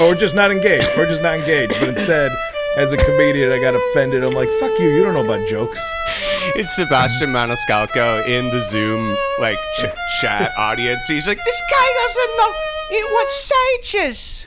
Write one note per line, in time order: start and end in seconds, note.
0.01 2.10 D5
2.10 2.52 E5
2.53 2.94 D5
2.94 3.35 C5
3.35 4.19 B4
4.19 5.75 A4
5.75 6.17 E5
6.20 6.38 D5
6.38 6.59 C#5
6.63 7.46 F#5
7.46 7.88 G#5
7.89 8.29 E5
8.29 8.71 D#5
8.71 9.50 C#5
9.50 9.92 D#5
9.96 10.36 F5
10.36 11.31 F#5
11.37 12.15 F5
12.15 12.99 D#5
13.02 13.44 C#5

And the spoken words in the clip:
or just not engage, or just not engage. But instead, as a comedian, I got offended. I'm like, fuck you. You don't know about jokes. It's Sebastian Maniscalco in the Zoom like ch- chat audience. He's like, this guy doesn't know what sage is.